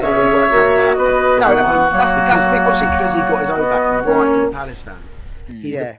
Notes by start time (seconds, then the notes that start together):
0.00 C#4 G#4 C#5 E5
0.49 A#3 F#4
0.94 B3 B4 D#5
1.42 D#3 B3 F#4 F#5
1.65 E3
1.87 F#3 A#3 C#5
3.55 B3 D#5
4.03 A#3 C#4 C#5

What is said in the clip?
so Yeah, yeah, yeah. worked up about a No, one that- one. that's- that's the thing, obviously- because he got his own back right to the Palace fans. He's Yeah.